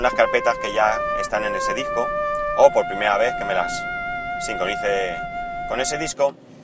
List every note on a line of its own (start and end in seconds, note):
0.01 0.85 C5
0.85 1.28 D5
1.33 1.76 C5
1.76 2.63 D5
2.63 6.13 F5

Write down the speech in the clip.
las carpetas que ya están en ese disco, o por primera vez que me las sincronice con ese disco.